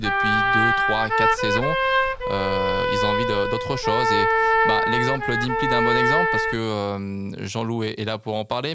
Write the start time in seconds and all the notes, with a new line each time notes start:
0.03 G4
1.09 A4
1.37 B4
1.60 C5
2.20 B4
3.83 A4
5.19 G#4
5.47 A4